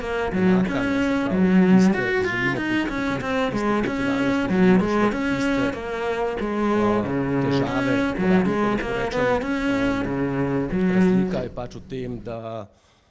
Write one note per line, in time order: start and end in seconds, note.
0.00 0.32 A#3
0.32 0.64 F#3
0.68 1.30 C#4
1.30 1.94 F#3
1.94 2.24 F#4
2.24 2.56 F4
2.56 2.88 D#4
2.88 3.20 C#4
3.21 3.52 C4
3.52 3.84 G#3
3.86 4.49 C#4
4.49 4.80 F#3
4.80 5.12 G#3
5.12 5.73 C#4
5.73 6.37 A#3
6.40 7.03 G#3
7.03 7.67 C#3
7.67 8.15 C#4
8.17 8.45 F#3
8.45 8.77 G#3
8.81 9.12 A#3
9.12 9.41 B3
9.41 10.04 C#4
10.04 10.68 C#3
10.71 11.35 F#3